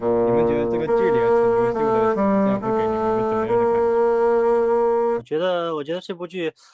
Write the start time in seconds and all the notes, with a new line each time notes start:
0.00 A#2
0.87 A#3
1.73 A3
2.15 G3
2.61 A3
3.47 A#3